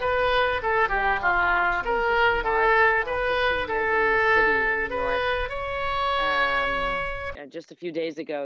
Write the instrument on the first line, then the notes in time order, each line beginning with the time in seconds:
oboe
0.00 B4
0.62 A4
0.88 G4
1.22 F4
1.84 A#4
2.44 A4
3.06 B4
3.68 A4
4.90 B4
5.49 C#5